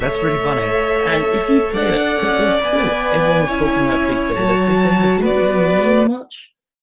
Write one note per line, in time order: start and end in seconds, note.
0.00 1.72 A3
0.00 2.60 A4
0.00 1.73 C#5
0.00 1.73 E5
1.73 2.16 D4
1.73 3.46 D5
1.73 2.60 F#5
2.16 2.59 C#4
2.60 3.47 B3
2.60 3.47 B4
2.60 4.34 G#5
3.46 4.34 C#4
3.46 4.34 E4
3.46 5.20 C#5
4.34 5.21 F#3
4.34 6.07 F#4
4.34 5.21 A5
5.21 6.07 B3
5.21 6.07 B4
5.21 6.07 D5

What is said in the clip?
That's pretty funny. And if you played it, because it was true, everyone was talking about big data. Big data didn't really mean much.